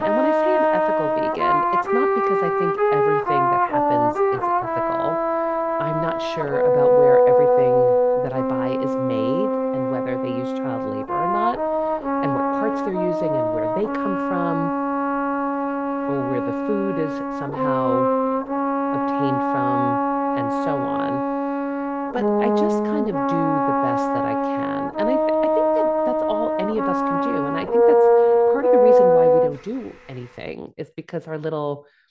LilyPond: \new Staff \with { instrumentName = "trombone" } { \time 4/4 \tempo 4 = 65 dis'4. f'8 g'4 gis'8 f'8 | d'8 g'16 f'16 e'2 b4~ | b4 c'2. | f'8 dis'8 cis'4 dis'4 cis'4~ |
cis'2. c'4 | cis'1 | gis4 cis'2 dis'4~ | dis'4 cis'4 ais4 b4 | }